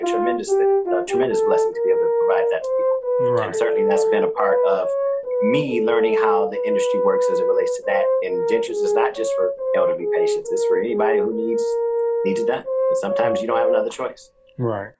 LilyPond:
\new Staff \with { instrumentName = "horn" } { \time 4/4 \tempo 4 = 138 f'4 g'4 f'8 g'8 a'4 | ais'2 c''4 b'4 | a'2 b'4 cis''4 | b'4 a'2 b'4~ |
b'2 c''4 ais'4 | gis'4 cis''4 c''4 gis'4 | ais'4 gis'4 ais'2~ | ais'4 c''4 cis''4 c''4 | }